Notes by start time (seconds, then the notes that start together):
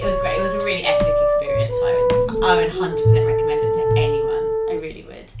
0.00 C#5
0.84 D5
1.45 C#5
1.68 B4
2.31 A4
2.72 F#4
2.89 A4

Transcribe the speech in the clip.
It was great. It was a really epic experience. I would I would hundred percent recommend it to anyone. I really would.